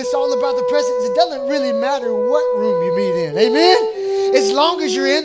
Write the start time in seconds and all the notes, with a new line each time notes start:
0.00 B4
1.33 C#5
1.98 B4
3.28 A4
3.93 G4
4.59 F#4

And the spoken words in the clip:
it's all about the presence, it doesn't really matter what room you meet in. Amen? As long as you're in